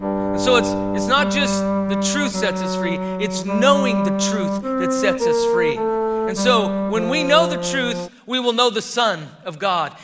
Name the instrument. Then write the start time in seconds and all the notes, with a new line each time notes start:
bassoon
0.00 G2
1.15 G3
2.32 F#3
3.46 G3
4.62 C4
5.19 A#3
5.74 A3
6.35 G3
6.93 F3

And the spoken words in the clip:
And so it's, it's not just the truth sets us free, it's knowing the truth that sets us free. And so when we know the truth, we will know the Son of God.